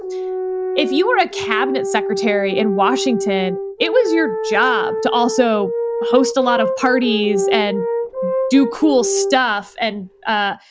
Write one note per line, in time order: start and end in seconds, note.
0.00 1.29 F#4
1.31 3.77 G4
3.77 5.50 A4
5.51 6.36 A#4
6.36 6.79 C5
6.80 7.02 A#4
7.02 7.23 G#4
7.23 7.66 G4
7.66 8.09 A#4
8.12 8.53 C5
8.53 8.74 A#4
8.79 8.97 G#4
8.97 9.40 G4